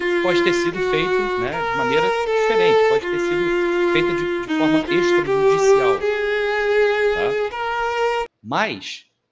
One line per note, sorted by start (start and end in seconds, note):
0.00 0.72 F4
0.73 1.48 F#4
1.51 2.26 A#4
2.26 3.01 A4
3.01 4.47 F4
4.47 4.84 D#4
4.87 5.24 F4
5.26 6.00 G4
6.00 7.50 G#4
7.51 8.26 A#4